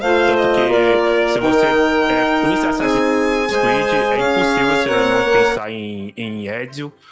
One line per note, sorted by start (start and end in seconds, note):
0.00 0.68 A3
0.00 1.38 F4
0.00 0.70 C5
0.00 0.35 F5
0.36 0.71 D#5
0.68 1.38 A#3
0.68 2.80 A#4
0.68 1.40 D5
1.38 2.08 D#3
1.38 3.46 D#4
1.38 2.79 G5
2.08 2.77 D#4
2.79 3.50 C4
2.79 3.49 G#4
2.79 4.18 G#5
3.46 4.19 G#3
3.46 4.85 G#4
3.46 4.17 C5
4.17 4.89 C#4
4.17 5.57 C#5
4.17 4.87 F5
4.85 5.24 C4
4.85 5.54 A#4
4.85 5.57 F#5
5.24 5.58 A#3